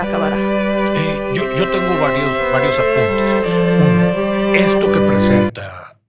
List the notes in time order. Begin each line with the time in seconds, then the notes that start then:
0.00 G3 G4 B4 D5
1.35 C4 C5 E5
2.39 B3
2.76 A3 A4
3.08 G3
3.43 F3 D5
4.14 G3 G4
4.81 G2 B4
5.19 F4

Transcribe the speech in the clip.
acabará. Eh, yo, yo tengo varios, varios apuntes. Uno, esto que presenta